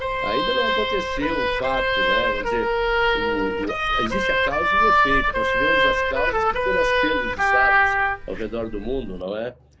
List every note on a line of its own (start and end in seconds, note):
0.00 1.21 C5
1.21 1.62 B4
1.62 2.44 C5
2.44 3.67 A#4
3.68 4.09 D#5
4.10 4.51 C5
4.51 5.33 D5
5.33 6.15 C5
6.15 6.32 B4
6.32 6.53 A4
6.54 7.36 B4
7.37 8.19 G4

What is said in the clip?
ainda não aconteceu o fato, né, vamos dizer, o, o, existe a causa e o efeito. Nós tivemos as causas que foram as perdas de safras ao redor do mundo, não é?